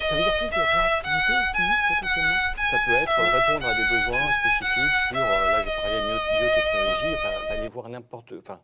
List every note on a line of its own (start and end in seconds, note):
0.00 0.51 D#5
0.51 1.03 E5
1.03 1.53 F#5
1.53 2.02 G#5
2.02 2.53 F#5
2.57 3.06 G#5
3.06 3.58 E5
3.60 4.12 F#5
4.12 4.61 G#5
4.61 5.12 F#5
5.14 5.65 E5
5.65 7.68 D#5